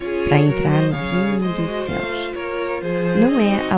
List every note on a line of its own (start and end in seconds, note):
0.00 0.45 C#4
0.00 0.44 F4
0.00 0.47 G#4
0.00 0.69 C#5
0.44 0.93 F#3
0.44 0.90 F#4
0.44 0.69 A#4
0.69 0.92 C5
0.69 0.91 D#5
0.91 1.40 C#3
0.91 1.61 G#4
0.91 1.39 C#5
0.91 1.37 F5
1.40 1.86 G#3
1.40 2.34 C5
1.40 1.87 D#5
1.65 1.88 F#4
1.86 2.32 A3
1.86 3.29 F4
1.86 2.34 F5
2.34 2.82 A#3
2.34 2.81 A#4
2.34 2.81 C#5
2.81 3.27 F3
2.81 3.50 G#4
2.81 3.28 C5
3.27 3.74 C4
3.27 3.74 D#4
3.27 3.74 D#5
3.50 3.73 F#4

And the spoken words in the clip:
para entrar no reino dos céus. Não é a